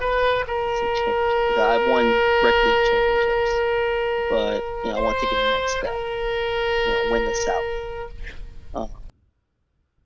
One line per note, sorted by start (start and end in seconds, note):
0.00 0.45 B4
0.47 4.95 A#4
4.95 5.84 C5
5.84 8.08 A#4